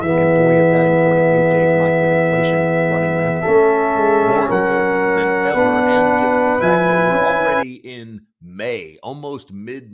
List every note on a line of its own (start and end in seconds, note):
0.00 3.42 E3
0.00 3.44 B3
0.00 3.41 G#4
0.00 4.48 E5
3.41 3.95 A3
3.41 5.55 C#4
3.41 4.46 A4
3.95 4.47 G#3
4.49 5.54 F#3
4.49 5.54 A#4
4.49 6.61 F#5
5.54 6.59 B3
5.54 6.59 D4
5.54 7.63 B4
6.59 7.10 F3
6.59 7.63 E4
6.59 7.63 G#5
7.10 7.63 C#4